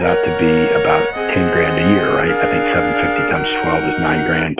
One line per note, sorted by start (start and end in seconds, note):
0.00 1.14 A#3
0.00 1.11 A#4
0.00 1.12 C#5
0.00 2.27 F#5
1.12 2.25 C4
1.12 3.37 G#4
1.12 2.23 D#5
2.24 3.35 D4
2.24 4.45 A#4
2.24 3.34 F5
3.34 4.45 D#4
3.34 4.45 F#4
3.34 4.45 F#5